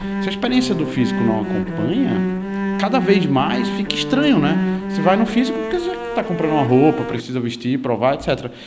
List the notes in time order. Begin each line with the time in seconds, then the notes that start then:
0.00 G3
0.50 C3
0.95 G3
1.42 F#3
1.69 E3
1.94 F#3
2.41 G3
2.85 F#3
3.37 G3
3.86 D3
4.33 F#3
4.79 G3
5.30 A3
5.76 A#3
6.23 A3
6.70 A#3